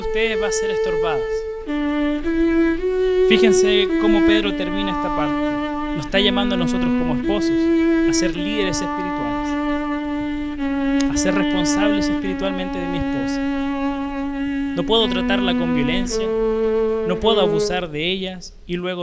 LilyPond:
\new Staff \with { instrumentName = "viola" } { \time 4/4 \tempo 4 = 108 a'2. d'4 | e'4 fis'2 e'4 | d'2. b4~ | b4 e'2 d'4~ |
d'2. cis'4 | d'2 cis'2~ | cis'2. b4~ | b4 a2 gis4 | }